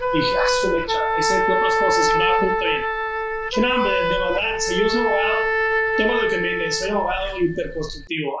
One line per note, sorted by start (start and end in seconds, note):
0.00 0.87 B4
0.87 3.52 A4
3.52 4.40 B4
4.42 7.07 A4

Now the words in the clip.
Y dije, ah, su mecha. Es entre otras cosas. Y dije, no, no está bien. Dije, nada, me demandar. O sea, yo soy abogado. Tómalo lo que viene. Soy abogado hiperconstructivo.